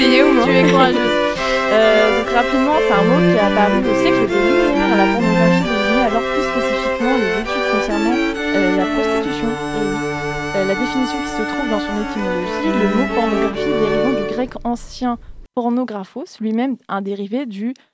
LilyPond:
<<
  \new Staff \with { instrumentName = "violin" } { \time 4/4 \tempo 4 = 133 c''2 d''4 e''4 | f''4 e''4 d''2~ | d''8 c''4 f''4 g''4 a''8~ | a''8 g''4 e''2 fis''8~ |
fis''8 g''4 a''8 g''8 fis''4 e''8~ | e''8 fis''2.~ fis''8~ | fis''1 | e''2 d''2 | }
  \new Staff \with { instrumentName = "violin" } { \time 4/4 g'4 a'4 b'4 c''4 | d''4 c''2~ c''8 b'8~ | b'8 g'4 c''4 ais'4 c''8~ | c''8 d''4 c''2~ c''8~ |
c''8 d''4 a'2~ a'8~ | a'1~ | a'2. b'4~ | b'4 a'8 g'8 fis'2 | }
  \new Staff \with { instrumentName = "viola" } { \time 4/4 e'4 f'2 g'4~ | g'2 a'4 f'8 d'8 | g'16 f'16 e'4 f'4 e'4 c'8~ | c'8 g'2. a'8~ |
a'8 g'4 e'4 d'4. | cis'8 d'2.~ d'8~ | d'1~ | d'4 cis'4 a2 | }
  \new Staff \with { instrumentName = "cello" } { \time 4/4 c'4 f4 d'4 c'4 | b4 c'4 a8 f4 g8~ | g8 c4 a4 g4 f8~ | f8 b4 c'2 b8 |
a8 b4 cis'4 d'4 a8~ | a8 d2.~ d8~ | d4 d'4. cis'8 b8 a8 | g4 a4 d2 | }
>>